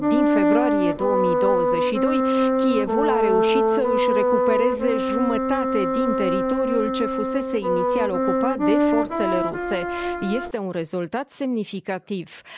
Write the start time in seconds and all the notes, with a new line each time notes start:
0.00 D4
0.98 B3
1.92 C4
2.86 A3
3.81 B3
4.78 C4
7.61 B3
8.11 C4
8.58 D4
9.09 E4
9.52 F4